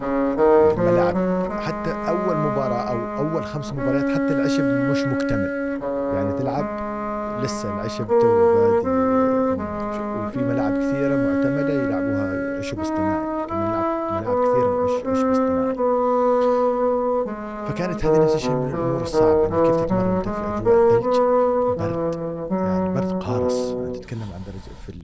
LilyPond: \new Staff \with { instrumentName = "bassoon" } { \time 4/4 \tempo 4 = 80 cis8 dis8 f8 fis8 gis2~ | gis4 cis'2~ cis'8. cis16~ | cis8. gis2 ais4 c'16~ | c'8. gis4 cis'2~ cis'16~ |
cis'4 dis'4 e'4 b4 | c'4 b2 gis4 | dis8 b,8 e8 dis8 e8 fis8 gis8 ais8 | b4 e4 fis4 b,4 | }